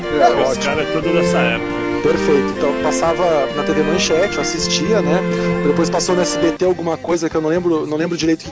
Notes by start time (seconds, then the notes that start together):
0.00 A#3 F4 D5
0.25 A3
0.52 G3 A#4 D#5
0.77 D#3 G4 D5
1.01 F3 F4 A4 C5
1.32 D#4
1.52 A#2 D4 F4 A#4
2.03 G3 D#4 G4
2.30 D4
2.53 A3 C4 F4 C5
3.03 A#3 D5
3.55 G3 G4
3.80 D#5
4.04 D3 F4 F5
4.29 D#3
4.54 F3 A3 C5
6.06 A#3 D4 D5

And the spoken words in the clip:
É, Esse cara é todo dessa época. Perfeito. Então passava na TV Manchete, eu assistia, né? Depois passou no SBT alguma coisa que eu não lembro, não lembro direito o que,